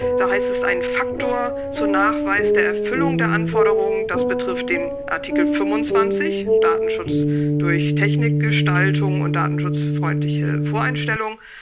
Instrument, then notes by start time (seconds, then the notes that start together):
tuba
0.00 B3
1.17 C#4
1.75 D4
2.37 G#3
2.94 E3
3.52 A3
4.13 B3
4.71 C#4
5.29 D4
5.88 G3
6.45 A3
7.06 D3